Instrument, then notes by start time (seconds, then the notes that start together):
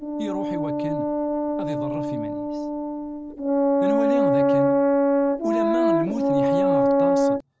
horn
0.00 D4
3.37 C#4
5.39 E4
6.08 C#4